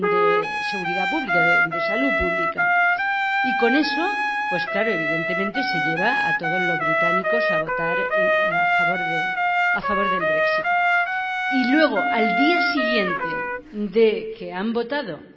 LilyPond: \new Staff \with { instrumentName = "trumpet" } { \time 4/4 \tempo 4 = 141 gis'4 gis''4 g''4 f''4 | e''2 f''4 g''4~ | g''4 gis''2 e''4~ | e''4 fis''4 gis''4 fis''4 |
e''4 dis''4 b'4 dis''4 | f''4 fis''4 f''4 cis''4 | dis''4 f''4 fis''2 | f''2 dis''8. cis''16 b'4 | }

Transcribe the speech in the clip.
de seguridad pública, de, de, salud pública. Y con eso, pues claro, evidentemente se lleva a todos los británicos a votar a, favor de, a favor del Brexit. Y luego, al día siguiente de que han votado